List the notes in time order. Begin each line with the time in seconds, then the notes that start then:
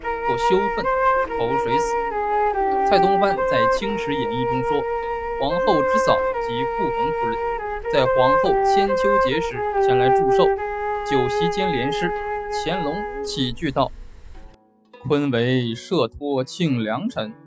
0.03 A#4
0.83 C5
1.28 A#4
2.10 G#4
2.53 G4
3.36 C5
3.81 A#4
5.49 C5
6.33 A#4
7.58 G#4
7.83 A#4
8.05 C5
8.44 G4
8.87 C5
9.30 A#4
9.53 G#4
9.73 G4
10.57 G#4